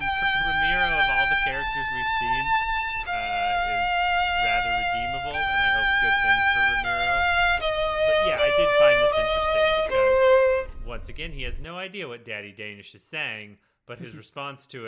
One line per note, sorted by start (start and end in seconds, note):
0.00 1.52 G5
1.52 3.04 A5
3.06 5.33 F5
5.33 6.84 G5
6.84 7.59 F5
7.60 8.36 D#5
8.38 9.12 D5
9.12 9.88 D#5
9.90 10.66 C5